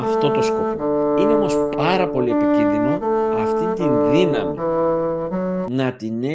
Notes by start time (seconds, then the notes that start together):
0.00 A3
0.77 D3
2.27 D4
3.00 A3
3.77 D3
4.56 E3
5.30 F#3